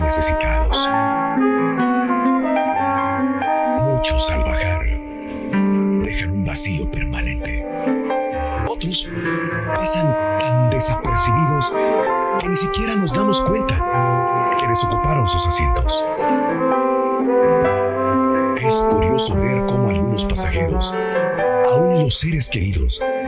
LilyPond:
\new Staff \with { instrumentName = "trombone" } { \time 4/4 \tempo 4 = 87 dis'4 cis'4 gis'8 fis'8 f'8 dis'8 | cis'4 dis'2 d'4~ | d'1~ | d'2 dis'2 |
f'4 dis'8 f'8 g'4 c'4 | f'2. dis'8 d'8 | c'4 b4 c'4 a4 | g4. fis16 e16 fis4 b4 | }